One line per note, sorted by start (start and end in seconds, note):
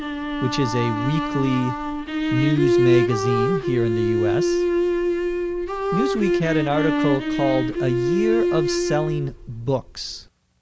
0.00 2.05 D4
2.07 2.57 D#4
2.57 3.08 F4
3.09 3.60 G4
3.63 5.67 F4
5.67 6.18 G4
6.19 6.42 F4
6.42 6.68 D#4
6.71 7.19 D4
7.19 7.70 D#4
7.74 9.28 F4